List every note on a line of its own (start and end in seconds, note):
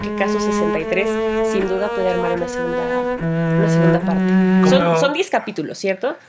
0.00 0.80 G#3
0.80 1.60 A3
1.63 2.37 A#3
2.37 3.17 B3
3.20 4.00 E3
4.01 4.81 F#3